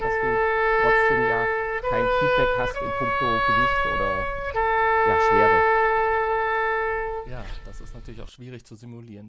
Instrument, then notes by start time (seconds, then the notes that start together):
oboe
0.00 A4
1.82 B4
2.74 C#5
4.54 A4